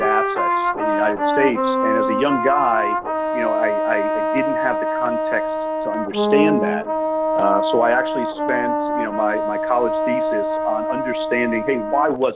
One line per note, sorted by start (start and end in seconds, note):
0.00 0.36 G4
0.36 0.74 F4
0.78 1.16 D#4
1.16 1.53 D4
1.53 2.26 C4
2.26 3.02 F4
3.06 6.10 D#4
6.10 6.84 G#3
6.84 8.35 D#4
8.35 9.09 D4
9.09 12.13 D#4